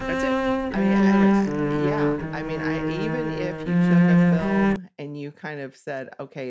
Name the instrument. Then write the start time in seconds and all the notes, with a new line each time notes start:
cello
0.00 C4
0.73 G3
1.46 D3
2.21 D#3
3.66 F3
4.41 G3